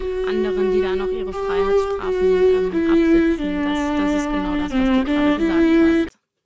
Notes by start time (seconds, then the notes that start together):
0.00 F#4
1.32 G4
2.02 F#4
2.72 E4
3.38 D4
4.70 C4
5.06 D4
5.38 E4